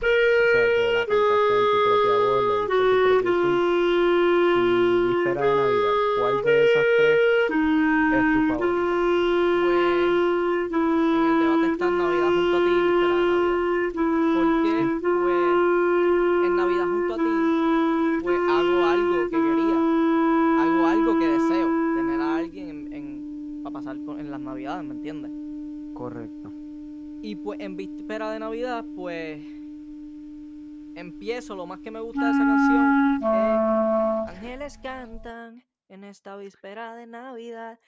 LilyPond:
\new Staff \with { instrumentName = "clarinet" } { \time 4/4 \tempo 4 = 56 ais'4 gis'4. fis'8 f'4~ | f'4 gis'4 ais'4 dis'4 | f'2 e'4 f'4~ | f'4 e'4 f'2 |
e'4 f'4 e'2~ | e'4 d'2.~ | d'1~ | d'2 cis'4 a4 | }